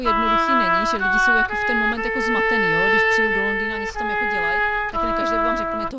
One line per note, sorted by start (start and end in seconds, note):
0.04 0.99 E4
0.99 1.48 F#4
1.48 1.96 G#4
1.96 3.93 A4
3.94 4.92 G#4
4.92 5.91 E4